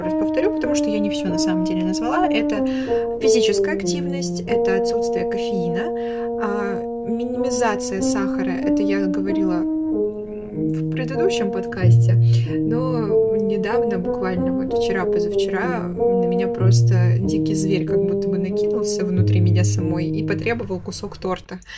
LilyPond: \new Staff \with { instrumentName = "tuba" } { \time 4/4 \tempo 4 = 94 dis'4 d'4 dis'4. d'8 | c'8 ais8 a8 g8 f4 ais4~ | ais2.~ ais8 b8~ | b8 c'4 d'4 dis'4 gis8~ |
gis8 dis4 ais4 ais,4 dis8~ | dis8 a4 ais8 b8 c'8 ais8 gis8 | g8 f8 ais4 ais,4 dis4 | g4 gis4 gis,4 dis4 | }